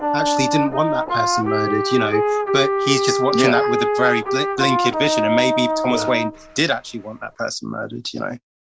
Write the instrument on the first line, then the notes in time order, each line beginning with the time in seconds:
trombone
0.00 D4
0.72 D#4
1.09 F4
1.45 G4
2.11 G#4
2.46 G4
3.52 G#4
4.25 G4
4.58 F4
4.92 D#4